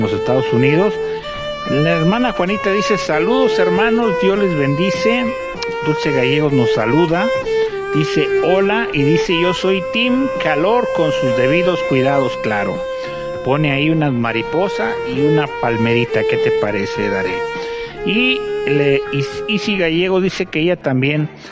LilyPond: \new Staff \with { instrumentName = "violin" } { \time 4/4 \tempo 4 = 97 a'2 d''2 | cis''4 a'4. b'8 c''4~ | c''4 ais'4. a'8 ais'8 c''8 | a'8 g'2 a'8 b'8 c''8~ |
c''1~ | c''2. ais'4~ | ais'8 a'8 ais'4 a'4 ais'4~ | ais'4 gis'2. | }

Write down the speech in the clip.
los Estados Unidos. La hermana Juanita dice, saludos hermanos, Dios les bendice. Dulce Gallegos nos saluda. Dice hola y dice yo soy Tim Calor con sus debidos cuidados, claro. Pone ahí una mariposa y una palmerita. ¿Qué te parece, Daré? Y le, Isi Gallego dice que ella también